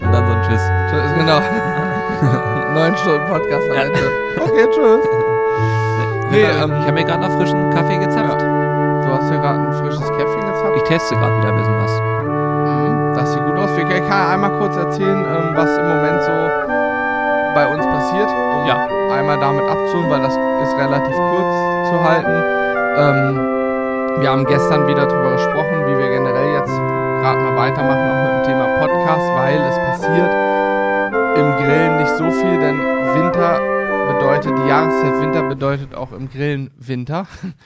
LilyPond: <<
  \new Staff \with { instrumentName = "trumpet" } { \time 4/4 \tempo 4 = 54 cis''2 d''4 b'4 | cis''2 a'2~ | a'4 cis''2 d''4~ | d''4. e''8 fis''4 g''4 |
a''4 ais''2 a''4 | g''8 f''8 e''4 d''2 | c''4 g''4 a''4 g''4 | f''4 e''4 d''4 c''4 | }
  \new Staff \with { instrumentName = "horn" } { \time 4/4 a'2. b'4 | a'4. g'8 fis'2~ | fis'4 a'2.~ | a'2 d''2~ |
d''2 c''2 | d''4 c''2 b'4 | g'4 c''2 b'4 | a'4 g'8 c''4 b'8 g'4 | }
  \new Staff \with { instrumentName = "trombone" } { \time 4/4 fis'2. e'4~ | e'2 d'2~ | d'4 e'2 fis'4~ | fis'4. g'8 a'4 d'4 |
fis'4 g'4 e'4 f'4 | g'2 a'4 g'8 f'8 | e'2 f'8 e'8 d'4 | c'8 d'8 e'8. f'16 g'8 d'8 e'4 | }
  \new Staff \with { instrumentName = "tuba" } { \time 4/4 fis,4 fis2 gis4 | a4 a,4 d2~ | d4 a4 a,4 d4~ | d2 d'8 cis'8 b4 |
c'8 b8 g4 c'4 f4 | b4 c'4 f4 g4 | c4 c'4 f4 g4 | a8 b8 c'4 g4 c'4 | }
>>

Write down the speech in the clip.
und dann so ein Tschüss. Tschüss, genau. Neun Stunden Podcast am Ende. Okay, tschüss. Nee, Nee, Fall, ähm, ich habe mir gerade noch frischen Kaffee gezapft. Du hast ja gerade ein frisches Käffchen gezapft. Ich teste gerade wieder ein bisschen was. Das sieht gut aus. Ich kann einmal kurz erzählen, ähm, was im Moment so bei uns passiert, um Ja. einmal damit abzuholen, weil das ist relativ kurz zu halten. Ähm, wir haben gestern wieder darüber gesprochen, wie wir generell jetzt gerade mal weitermachen, auch mit dem Thema Podcast, weil es passiert im Grillen nicht so viel, denn Winter bedeutet, die Jahreszeit Winter bedeutet auch im Grillen Winter.